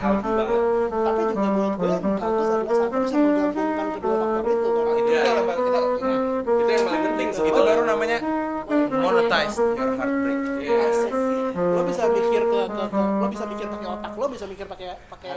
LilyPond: \new Staff \with { instrumentName = "bassoon" } { \time 4/4 \tempo 4 = 135 g8 a8 ais4 a4 g4 | f8 g8 a4 ais8 c'8 d'4 | dis'4 a4 ais2~ | ais8 b4 c'4 ais4 dis'8~ |
dis'8 dis2 dis'4 d'8 | c'8 ais8 gis8 ais8 c'8 cis'4. | ais4 c'4 f4 ais4~ | ais8 gis8 g4 gis2 | }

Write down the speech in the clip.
Albi banget. Tapi juga buat gue yang bagus adalah satu bisa menggabungkan kedua faktor itu kan. Ah, itu Iya, itu iya. yang paling- itu hmm, Itu yang paling penting Gitu. itu sebetulnya. baru namanya Boleh ke poinnya monetize your heartbreak Iya. Asik. Lo bisa mikir ke ke ke lo bisa mikir pakai otak, lo bisa mikir pakai pakai